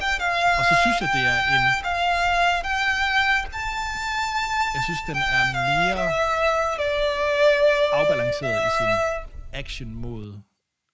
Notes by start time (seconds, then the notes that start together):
0.00 G5
0.19 F5
1.00 G5
1.83 F5
2.63 G5
3.52 A5
5.13 G5
5.53 F5
5.97 E5
6.78 D5
8.42 E5